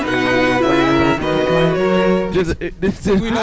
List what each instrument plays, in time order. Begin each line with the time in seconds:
0.00 cello B2, viola D#4, violin B4
0.07 violin F#5
0.59 cello C#3, viola E4, violin E5
0.90 violin A#4
1.17 cello D#3, viola F#4, violin B4 D#5
1.49 cello E3
1.73 cello F#3, violin A#4 C#5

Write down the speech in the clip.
ground. I don't know what happened. I think he he. might have tripped. This, this, this, We know